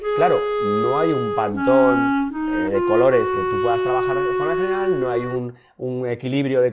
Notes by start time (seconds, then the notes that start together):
0.00 G#4
1.53 C#4
2.30 D#4
2.71 F4
3.07 F#4